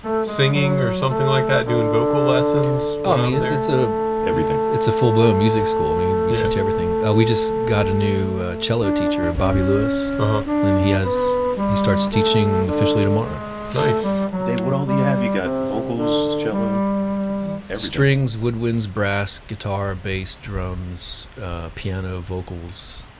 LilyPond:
\new Staff \with { instrumentName = "bassoon" } { \time 4/4 \tempo 4 = 109 a8 gis8 fis4 a4 d4~ | d2 a2~ | a1~ | a1 |
d'4 cis'2 d'4 | b4 g4 a4 d4 | gis4 a8 g8 fis4 g4 | c4 d4 g2 | }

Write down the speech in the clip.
singing or something like that, doing vocal lessons. Oh, when I I'm mean, there. it's a Everything. it's a full blown music school. I mean, we Yeah. teach everything. Uh, we just got a new uh, cello teacher, Bobby Lewis, uh huh. and he has he starts teaching officially tomorrow. Nice. Dave, what all do you have? You got vocals, cello, everything. Strings, woodwinds, brass, guitar, bass, drums, uh, piano, vocals.